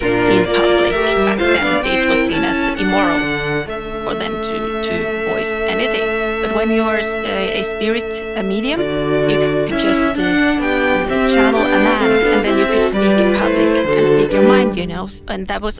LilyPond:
<<
  \new Staff \with { instrumentName = "violin" } { \time 4/4 \tempo 4 = 130 ais'4 d''4 e''4 f''4 | g''4 a''4 fis''2 | e''1~ | e''1~ |
e''2. d''4~ | d''4 e''4 fis''4 g''4 | e''8 f''8 g''4 f''4 e''4 | d''4 c''2 b'4 | }
  \new Staff \with { instrumentName = "violin" } { \time 4/4 f'4 ais'2 c''8 d''8 | c''8 ais'8 a'2.~ | a'1~ | a'1~ |
a'1~ | a'2. g'4~ | g'2 a'4 g'8 a'8 | b'2 a'4 g'4 | }
  \new Staff \with { instrumentName = "viola" } { \time 4/4 d'4 f'4 g'4 f'8 d'8 | e'2 d'2 | cis'1~ | cis'1~ |
cis'2. fis'4~ | fis'4 e'4 d'2 | c'4 d'4 c'8 d'8 e'8 fis'8 | g'8 f'8 e'4 fis'4 d'4 | }
  \new Staff \with { instrumentName = "cello" } { \time 4/4 ais,4 ais4 a8 g8 a8 b8 | c'4 cis'4 d'4 d4 | a1~ | a1~ |
a2. d4~ | d4 cis'4 d'4 b4 | c'4 b4 a8 b8 c'4 | g4 a4 d4 g4 | }
>>